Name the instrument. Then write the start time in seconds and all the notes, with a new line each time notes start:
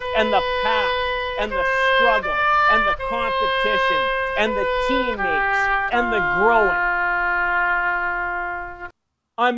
oboe
0.00 B4
1.50 C5
2.22 D5
2.98 C5
4.44 B4
5.17 G4
5.92 F4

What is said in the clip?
and the path and the struggle and the competition and the teammates and the growing? I'm